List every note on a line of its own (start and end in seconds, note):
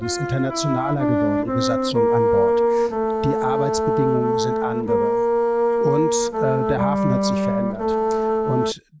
0.00 0.48 F4
0.48 0.97 E4
0.97 1.46 D4
1.46 1.93 C4
1.93 2.89 A#3
2.89 4.83 A3
4.86 6.31 A#3
6.32 6.76 A3
6.76 7.73 G3
7.78 8.72 A3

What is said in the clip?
Die ist internationaler geworden, die Besatzung an Bord. Die Arbeitsbedingungen sind andere und äh, der Hafen hat sich verändert. Und